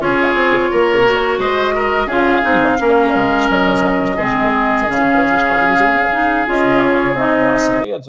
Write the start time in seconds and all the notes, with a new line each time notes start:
0.00 C#4 F4 G#4 C#5
0.34 C4
0.70 A#3 A#4
1.04 F#4
1.38 G#3 C5 D#5
1.74 A#4
2.06 C#4 F4 G#4 F5
2.42 C4 D#4
2.78 A#3 C#4 A#4
3.14 G#3
3.49 F#3 D#5
4.16 G#3 C4 G#4
4.86 C#3 C#4 F5
6.11 D#4
6.46 C#4 F4 D#5
6.80 C#5
7.13 C4 D#4 D#5